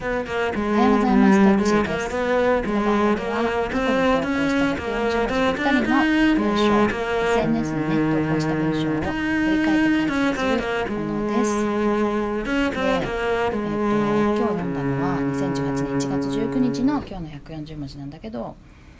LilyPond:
\new Staff \with { instrumentName = "cello" } { \time 4/4 \tempo 4 = 113 b8 ais8 gis4 g4 gis8 ais8 | b4 gis4 ais4 c'4 | cis'4 ais4 c'8 d'8 dis'4 | gis4 ais4 dis2~ |
dis4 dis'2 cis'8 c'8 | ais8 gis2. cis'8 | c'8 ais4 gis2 cis8~ | cis1 | }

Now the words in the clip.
おはようございますトッチーです。この番組は過去に投稿した140文字ぴったりの文章 SNS にね投稿した文章を振り返って解説するものです。で えっ、ー、と今日読んだのは2018年1月19日の今日の140文字なんだけど